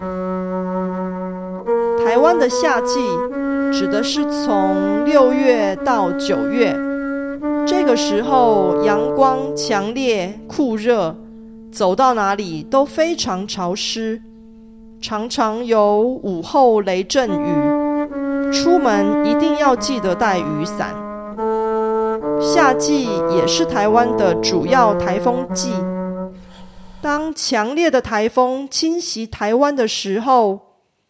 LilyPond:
\new Staff \with { instrumentName = "bassoon" } { \time 4/4 \tempo 4 = 73 fis2 ais4 b4 | cis'4 d'2 cis'4~ | cis'4 d'4 d2 | a1~ |
a1~ | a4 d'4 cis'4 d'4 | gis2 a4 d4 | e4 a,4 f4 fis4 | }